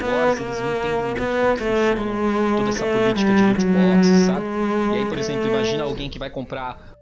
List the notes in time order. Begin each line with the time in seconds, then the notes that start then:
0.00 B3
0.37 A#3
1.18 B3
1.59 A3
1.97 G#3
2.77 A3
3.15 G3
3.56 F#3
4.33 G#3
5.15 A3